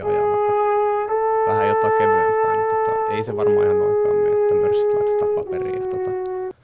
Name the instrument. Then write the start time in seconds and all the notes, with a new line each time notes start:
horn
0.01 G#4
1.09 A4
3.27 G#4
5.45 F#4